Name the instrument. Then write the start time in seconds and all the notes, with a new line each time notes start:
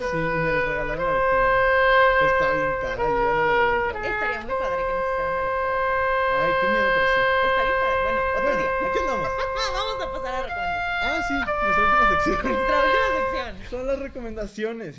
oboe
0.00 B4
0.97 C5
2.97 A#4
3.93 G#4
4.48 C5
10.48 F5
11.46 D5
12.43 C5